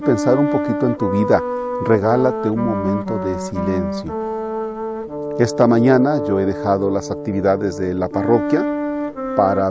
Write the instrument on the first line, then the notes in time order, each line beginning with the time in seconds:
bassoon
0.00 D4
0.98 B3
2.01 A3
2.55 G3
3.05 F#3
3.53 G3
4.07 A3
5.06 D3
8.10 D4
9.14 C4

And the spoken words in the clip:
pensar un poquito en tu vida. Regálate un momento de silencio. Esta mañana yo he dejado las actividades de la parroquia para